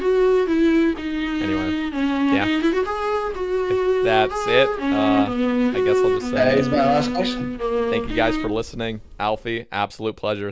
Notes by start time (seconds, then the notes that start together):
0.00 F#4
0.46 E4
0.97 D#4
1.92 C#4
2.39 D#4
2.61 E4
2.72 F#4
2.85 G#4
3.35 F#4
4.30 G#4
4.78 C#4
5.25 B3
5.73 F#4
6.20 B3
7.59 A#3
8.10 D#4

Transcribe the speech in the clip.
Anyway, yeah. That's it, uh, I guess I'll just say That is my last question. thank you guys for listening. Alfie, absolute pleasure.